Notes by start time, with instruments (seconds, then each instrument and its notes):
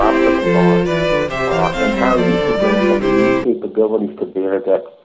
0.00 cello C4, viola E4, violin G4 C5
0.42 cello F3, viola F4, violin A4
0.85 cello E3, violin B4 D5
1.10 cello D3
1.28 cello C3, viola G4, violin C5 E5
1.51 cello E3, violin F5
1.62 violin G5
1.72 cello A3, viola C4, violin F5
1.91 cello G3, violin E5
2.16 cello F3, viola A4, violin D5
2.38 cello D3
2.57 cello G3, viola G4, violin B4
2.79 viola F4
2.98 cello C3, viola E4, violin G4 C5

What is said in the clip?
obstacles are, and how you can bring some unique capabilities to bear that